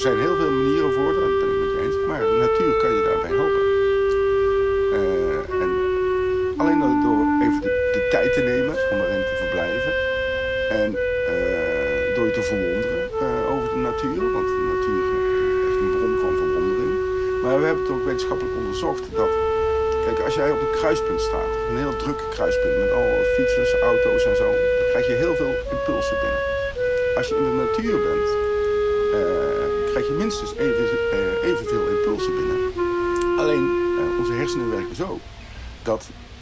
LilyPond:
\new Staff \with { instrumentName = "clarinet" } { \time 4/4 \tempo 4 = 55 g'2 a'4 g'4~ | g'4 fis'4 d'4 b'4 | c''2 b'2 | a'4 fis'2.~ |
fis'4. a'2~ a'8~ | a'8 b'2. cis''8~ | cis''8 b'8 a'8 gis'2~ gis'8 | ais'4 gis'8 fis'8 f'2 | }